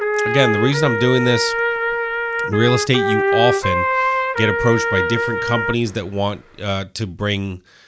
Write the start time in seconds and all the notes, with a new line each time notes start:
0.00 G#4
0.73 A#4
2.52 G#4
2.92 G4
3.62 C5
4.34 A#4